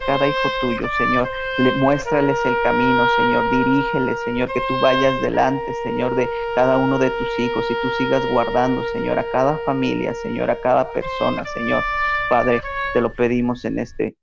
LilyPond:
\new Staff \with { instrumentName = "oboe" } { \time 4/4 \tempo 4 = 147 c''2 d''4 c''4~ | c''4 ais'2.~ | ais'2. c''4~ | c''4 ais'2.~ |
ais'1~ | ais'1~ | ais'2. c''4 | d''2. cis''4 | }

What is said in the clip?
cada hijo tuyo, Señor. Le, muéstrales el camino, Señor, dirígeles, Señor, que tú vayas delante, Señor, de cada uno de tus hijos y tú sigas guardando, Señor, a cada familia, Señor, a cada persona, Señor. Padre, te lo pedimos en este,